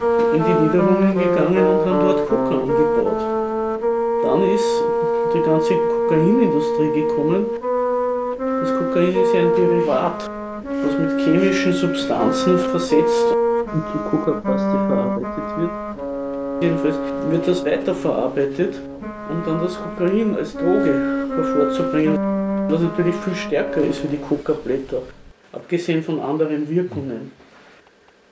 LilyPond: \new Staff \with { instrumentName = "bassoon" } { \time 4/4 \tempo 4 = 79 ais8 a8 g8 f8 dis8 d8 c8 ais8 | a4 ais2.~ | ais2 b4 c'4 | ais4 gis4 cis'2 |
c'4 ais4 gis4 g4 | gis4 cis2.~ | cis4 gis2 cis'4 | c'4 g4 gis4 cis4 | }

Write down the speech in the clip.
in die Niederungen gegangen und haben dort Coca angebaut. Dann ist die ganze Kokainindustrie gekommen. Das Kokain ist ja ein Derivat, was mit chemischen Substanzen versetzt und zu Coca-Paste verarbeitet wird. Jedenfalls wird das weiterverarbeitet, um dann das Kokain als Droge hervorzubringen, was natürlich viel stärker ist wie die Coca-Blätter, abgesehen von anderen Wirkungen.